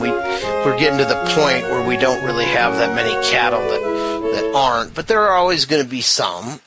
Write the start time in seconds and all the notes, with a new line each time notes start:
0.00 C#4 F4 G#4 F5
0.21 F#4 A#4
0.38 G#3 G#4 C5 D#5
0.80 C#4 C#5 F5
1.20 F3
1.60 A#3 F#4 F#5
1.83 F#3 G#5
1.99 C#4
2.19 C#3 F4
2.39 B4
2.59 F#3 C#4 A#4 F#5
2.98 A#3 F#4 C#5
3.40 B3 B4 D5
3.62 A3
3.79 G#3 E4 E5
4.20 A3 A4 C#5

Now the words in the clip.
We we're getting to the point where we don't really have that many cattle that that aren't, but there are always going to be some.